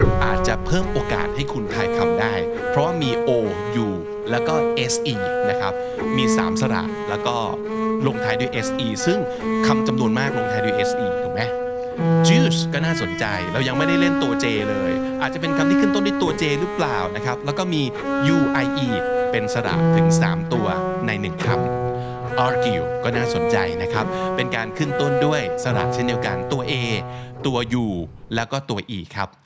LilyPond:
\new Staff \with { instrumentName = "double bass" } { \time 4/4 \tempo 4 = 70 fis4 gis4 ais4 b8 ais8 | gis4 ais4 b4 a4 | gis4 a8 b8 c'8 b8 a4 | b2 e4 e'8 dis'8 |
cis'4 c'4 cis'4 gis4~ | gis4 cis'4 b4 e4 | fis4 b,4 b4 ais4 | fis4 b4 b,2 | }